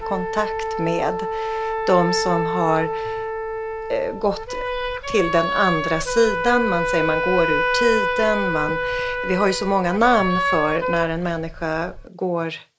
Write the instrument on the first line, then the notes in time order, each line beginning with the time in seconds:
oboe
0.00 A4
4.47 B4
5.02 C#5
6.05 B4
10.01 C#5
10.80 B4